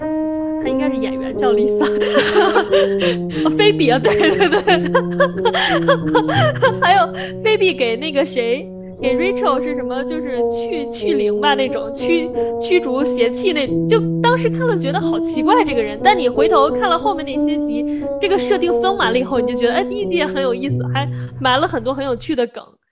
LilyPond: \new Staff \with { instrumentName = "tuba" } { \time 4/4 \tempo 4 = 90 dis'4 c'4 gis2 | g8 f8 dis4 gis8 fis8 f4 | fis8 e8 dis8 b,8 fis2~ | fis4. b2 ais8~ |
ais8 gis4 cis'8 b8 ais4 b8~ | b8 e2 e'8 dis'8 cis'8 | b8 a8 b8 cis'8 d'4 cis'8 b8 | ais8 fis8 b4 fis4 b,4 | }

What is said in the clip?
？Lisa，她应该是演员，叫 Lisa。菲比啊，对对对，还有菲比给那个谁，给 Rachel 是什么？就是去去灵吧，那种驱驱逐邪气，那就当时看了觉得好奇怪这个人。但你回头看了后面那些集，这个设定丰满了以后，你就觉得哎，第一集也很有意思，还埋了很多很有趣的梗。